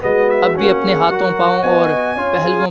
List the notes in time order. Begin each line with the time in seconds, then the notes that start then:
0.00 G#3 B3 F#4 D#5
0.29 E5
0.54 C#4 F#5
0.60 A#3
0.82 G#4
1.08 F#3 F#4 A#4
1.62 B3 D#5 G#5
2.15 C#4 F4 C#5
2.41 G#4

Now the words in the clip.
ہے۔ اب بھی اپنے ہاتھوں پاؤں اور پہلوؤں